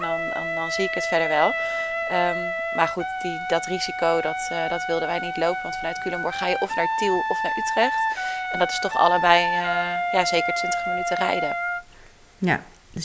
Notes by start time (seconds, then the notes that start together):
0.00 E5
2.98 F#5
6.30 G5
6.68 A5
8.16 F#5
8.90 A5
9.63 F5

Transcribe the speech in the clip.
dan, dan, dan zie ik het verder wel. Um, maar goed, die, dat risico, dat, uh, dat wilden wij niet lopen. Want vanuit Culemborg ga je of naar Tiel of naar Utrecht. En dat is toch allebei uh, ja, zeker 20 minuten rijden. Ja, het